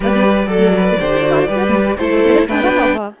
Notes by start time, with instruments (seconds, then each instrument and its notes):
0.00 cello G3, viola G4, violin B4 D5
0.46 cello F#3, viola A4, violin A4
0.76 violin B4
0.99 cello D3, viola G4, violin C5
1.23 viola F#4
1.47 cello G3, viola G4, violin B4
1.97 cello A3, viola E4, violin A4 C5
2.47 cello B3, viola D4, violin B4 G5